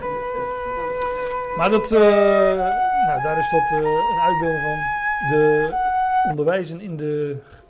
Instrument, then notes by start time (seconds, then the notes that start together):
flute
0.00 B4
1.90 D#5
2.55 F#5
3.17 G#5
3.84 A#5
4.42 G#5
5.70 F#5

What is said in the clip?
maar dat, eh, nou, daar is dat eh, een uitbeelding van. De onderwijzen in de